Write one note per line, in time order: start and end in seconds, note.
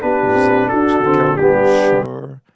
0.00 0.34 B3
0.00 1.02 D4
0.00 0.68 G4
0.00 0.68 B4
0.34 0.68 C4
0.68 1.03 D4
0.68 1.36 F#4
0.68 1.36 A4
1.03 1.37 D3
1.03 1.38 C4
1.36 2.06 G3
1.36 2.06 B3
1.36 2.04 D4
1.36 2.05 G4